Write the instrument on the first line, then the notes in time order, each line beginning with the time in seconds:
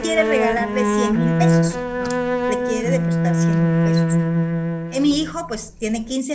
cello
0.00 A3
0.58 G#3
1.14 E3
1.72 B3
2.84 E3